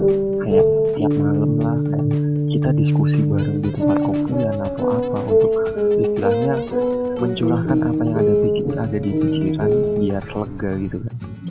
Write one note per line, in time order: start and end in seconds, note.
0.00 0.48 G3
0.49 0.96 A3
0.96 3.79 D3
3.79 4.27 D4
4.31 4.79 C#4
4.80 5.28 B3
5.28 5.75 A3
5.75 6.22 G#3
6.22 6.70 A#3
6.72 7.19 B3
7.19 7.40 F#3
7.40 7.64 E3
7.65 8.13 D#3
8.14 8.62 G#3
8.65 9.09 C#3
9.09 9.57 D#3
9.60 10.08 G#3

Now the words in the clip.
kayak tiap malam lah kayak kita diskusi bareng di tempat kopian atau apa untuk istilahnya mencurahkan apa yang ada pikir ada di pikiran biar lega gitu kan.